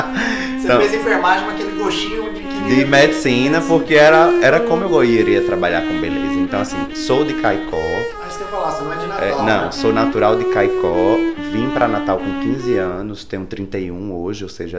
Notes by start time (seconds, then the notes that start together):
0.02 C4
0.82 C#4
1.22 D#4
2.42 C#4
2.83 D#4
3.23 C#4
3.87 D#4
4.08 F4
4.47 A#3
4.84 F4
5.68 D#4
6.05 C#4
6.48 C4
6.68 C#4
6.89 D#4
7.72 A#4
8.12 G#4
9.74 C#4
10.13 F#4
10.93 E4
11.36 D4
12.17 C#4
12.58 F#4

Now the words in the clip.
Você então, fez enfermagem com aquele gostinho de querer... De medicina, porque era, era como eu iria trabalhar com beleza. Então, assim, sou de Caicó. Ah, isso que eu ia falar, você não é de Natal, é, Não, né? sou natural de Caicó, vim para Natal com 15 anos, tenho 31 hoje, ou seja,